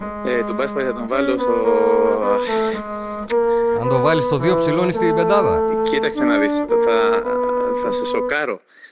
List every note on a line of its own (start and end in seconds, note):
0.00 1.08 G#3
1.12 1.37 C#4
1.37 1.63 B3
1.63 2.17 A#3
2.20 2.46 B3
2.46 2.72 A3
2.72 3.26 G#3
3.29 3.81 A#3
3.81 4.35 B3
4.38 4.92 E3
4.92 6.14 A3
6.14 6.68 D4
6.68 7.22 A#3
7.22 8.31 B3